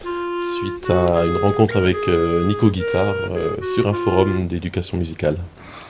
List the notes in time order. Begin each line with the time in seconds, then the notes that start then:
0.03 F4
0.81 F#4
1.11 G#4
1.68 A#4
1.91 G#4
2.77 A#4
3.32 G#4
3.58 F#4
3.89 F4